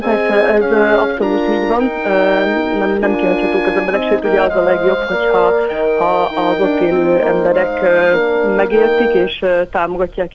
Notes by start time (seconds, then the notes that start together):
0.00 C4 G#4 D#5 G#5
0.58 C#4 C#5 F5
1.16 D4 F4 A#4 A#5
1.79 D#4 G5
2.98 D4 F4 G#5
3.89 C4 D#4 D#5
4.22 A#3 G5
4.48 G#3 C5 F5
5.08 A#3 A#4 D5
5.67 D#3 D#5 G5
6.29 D#4 A#4
6.60 D4
6.90 C4 C5
7.20 A#3
7.52 G#3 F5
8.09 A#3 D4 A#4
8.68 D#3 A#3 G5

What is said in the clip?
persze, ez abszolút így van. Nem, nem kihagyhatók az emberek, sőt ugye az a legjobb, hogyha ha az ott élő emberek megértik és támogatják